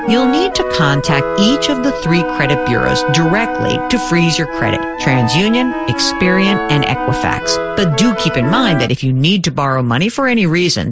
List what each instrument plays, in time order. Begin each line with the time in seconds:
0.00 bassoon A#3, clarinet C#4, oboe C#5, flute F#5
0.50 bassoon B3, clarinet F#4, oboe B4, flute D#5
1.02 bassoon E3, clarinet G#4, flute E5
1.99 bassoon B3, clarinet D#4, flute F#5
4.45 clarinet E4, bassoon E4, flute G#5
4.92 clarinet B3, bassoon D#4, flute A5
5.43 bassoon E4, clarinet E4, flute G#5
5.68 bassoon D#4
5.90 bassoon C#4, oboe C#5
6.20 bassoon B3
6.43 bassoon A3, flute F#5
6.91 bassoon B3, clarinet D#4, oboe B4
7.38 bassoon E3, clarinet G#4, flute E5
7.89 bassoon A3, clarinet A4, oboe C#5
8.14 bassoon B3, oboe B4
8.36 bassoon C#4, clarinet E4, oboe A4
8.62 oboe G4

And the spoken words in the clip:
You'll need to contact each of the three credit bureaus directly to freeze your credit. TransUnion, Experian, and Equifax. But do keep in mind that if you need to borrow money for any reason,